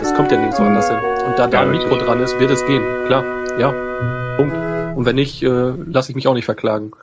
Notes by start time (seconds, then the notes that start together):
0.00 D4 F#4 A4 F#5
0.28 B4
0.49 C#4 G#4 C#5 F5
0.74 B3
1.00 A#3 F#4 F#5
1.49 B3 B4 D#5
4.00 B2
4.47 E3 G#4 E5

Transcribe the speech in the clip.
Das kommt ja nirgendwo Mhm. anders hin. Und da da Ja, ein Mikro richtig. dran ist, wird es gehen. Klar, ja. Punkt. Und wenn nicht, äh, lasse ich mich auch nicht verklagen.